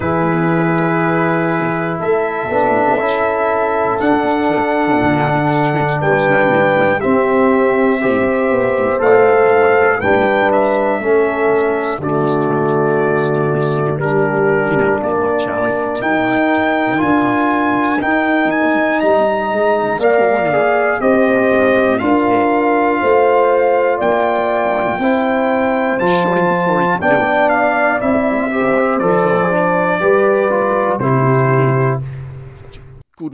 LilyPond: <<
  \new Staff \with { instrumentName = "trumpet" } { \time 4/4 \tempo 4 = 60 b'2 e''2 | fis''2 g''4 e''4~ | e''4 f''4 g''8 e''4. | d''2 ais'4 d''4 |
g''4 gis''4 g''8 gis''8 ais''4 | f''4 dis''4 f''2 | g''2 a''4 g''8 f''8 | e''4 d''2 c''4 | }
  \new Staff \with { instrumentName = "horn" } { \time 4/4 gis'2 a'2~ | a'2 b'4 g'4 | c''2 b'4 a'4 | fis'2 g'4 ais'4~ |
ais'2. dis''4 | d''4 c''4 ais'4 c''4 | d''4 c''2 d''4~ | d''8 c''4. b'4 g'4 | }
  \new Staff \with { instrumentName = "trombone" } { \time 4/4 e'2~ e'8 d'8 e'4 | d'2. c'4 | g'4 a'4 d'4 cis'4 | a2 d'2 |
dis'4 f'4 dis'2 | ais'8 gis'8 g'4 f'2~ | f'4 e'4 f'4 d'4 | e'8 g'8 a'8 d'8 g'8 f'8 e'4 | }
  \new Staff \with { instrumentName = "tuba" } { \time 4/4 e2 a8 b8 cis'4 | d'4 d4 g4 c'4~ | c'8 b8 a4 g4 a4 | d2 g4 ais4 |
dis'4 d'4 dis'4 g8 gis8 | ais4 c'4 d'4 a4 | ais4 c'4 f4 b4 | c'4 f4 g4 c4 | }
>>